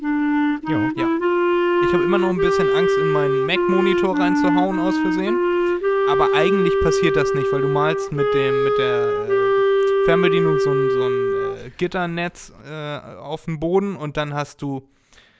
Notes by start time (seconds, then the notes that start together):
0.00 D4
0.62 D#4
0.94 E4
1.19 F4
2.35 G4
3.51 F4
4.09 D4
4.66 D#4
5.23 F4
5.80 G4
8.15 G#4
9.27 G4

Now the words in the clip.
Ja. Ich habe immer noch ein bisschen Angst, in meinen Mac-Monitor reinzuhauen aus Versehen. Aber eigentlich passiert das nicht, weil du malst mit dem, mit der äh, Fernbedienung so ein, so ein äh, Gitternetz äh, auf dem Boden und dann hast du,